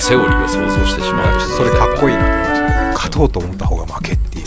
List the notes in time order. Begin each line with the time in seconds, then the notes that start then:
0.01 B3 D4 F#4 B4
0.51 G3 B4
0.98 F#3 F#4 A#4 C#5
1.47 B3 B4 D5
1.97 C#4 E4 A4 E5
2.45 D4 F#5
2.73 C#4 E4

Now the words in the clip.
セオリーを想像してしまうってことそれ自体が。かっこいいなと思いましたけどね。勝とうと思った方が負けっていう。